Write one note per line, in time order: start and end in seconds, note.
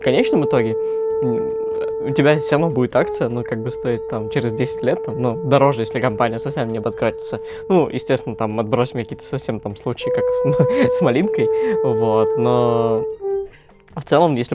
0.00 2.94 A4
2.94 3.23 G#4
3.23 9.99 A4
10.01 11.18 B4
11.20 13.19 A4
13.19 13.49 G4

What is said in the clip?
конечном итоге у тебя все равно будет акция, ну, как бы стоит там через 10 лет, там, ну, дороже, если компания совсем не подкатится. Ну, естественно, там отбросим какие-то совсем там случаи, как с малинкой, вот, но в целом, если